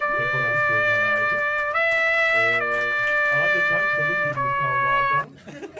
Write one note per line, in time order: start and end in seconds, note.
0.00 1.73 D5
1.73 2.59 E5
2.59 4.33 D5
4.35 5.22 C#5